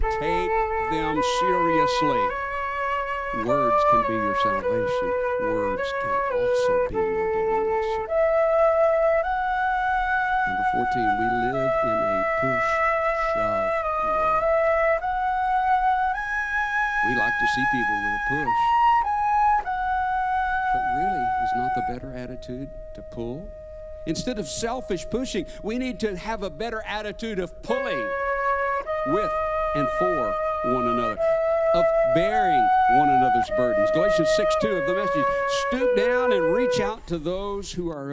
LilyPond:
\new Staff \with { instrumentName = "flute" } { \time 4/4 \tempo 4 = 52 a'4 b'4 cis''4 d''8 cis''8 | b'4 cis''8 b'8 a'4 e''4 | fis''2 e''2 | dis''8 e''8 fis''4 gis''2 |
ais''8 gis''8 fis''2 dis''4~ | dis''1 | cis''4 dis''2 e''4 | fis''4 dis''4 cis''4 b'4 | }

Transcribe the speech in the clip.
Take them seriously. Words can be your salvation, words can also be your damnation. Number 14, we live in a push shove world. We like to see people with a push, but really, is not the better attitude to pull? Instead of selfish pushing, we need to have a better attitude of pulling with and for one another, of bearing one another's burdens. Galatians 6 2 of the message stoop down and reach out to those who are